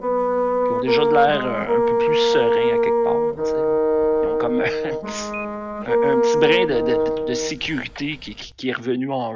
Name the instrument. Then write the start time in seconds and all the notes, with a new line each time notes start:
bassoon
0.00 B3
0.85 A#3
1.28 G#3
1.66 A#3
3.36 D#3
5.02 G#3
5.86 A#3
6.68 D#3